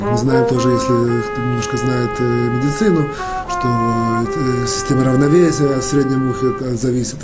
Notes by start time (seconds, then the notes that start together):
0.00 G#3
0.28 A#3
0.54 C4
1.07 G#4
3.17 F#4
3.47 F4
4.24 G4